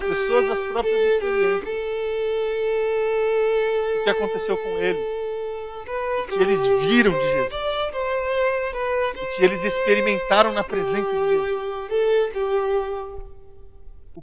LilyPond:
\new Staff \with { instrumentName = "violin" } { \time 4/4 \tempo 4 = 146 g'2 a'4 g'4 | a'1~ | a'1~ | a'2~ a'16 b'4 g'8.~ |
g'4~ g'16 c''4 d''4 c''8.~ | c''4~ c''16 b'4 c''4.~ c''16~ | c''2 g'2~ | g'4 a'4 g'2 | }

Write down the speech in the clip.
pessoas as próprias experiências. O que aconteceu com eles. O que eles viram de Jesus. O que eles experimentaram na presença de Jesus. O